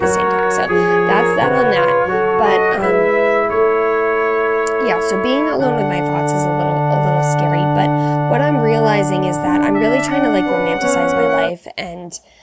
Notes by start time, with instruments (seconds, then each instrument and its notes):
0.00 tuba F#3, trombone F#4, horn A#4, trumpet C#5
0.68 tuba F3, trombone G#4, horn G#4
1.06 horn A#4
1.41 tuba C#3, trombone F#4, horn B4
1.76 trombone F4
2.05 tuba F#3, trombone F#4, horn A4
2.44 trumpet D#5
2.79 tuba G#3, trombone E4, horn B4, trumpet E5
3.46 tuba A3, horn A4, trumpet C#5
5.58 tuba D3, trombone D4, trumpet F#5
9.44 tuba D4
9.74 trumpet E5
10.10 trumpet F#5
10.45 tuba C#4, horn B4
10.80 tuba B3, trombone C#4, horn C#5
11.15 tuba A#3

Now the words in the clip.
the same time. So that's that on that. But um yeah, so being alone with my thoughts is a little a little scary, but what I'm realizing is that I'm really trying to like romanticize my life and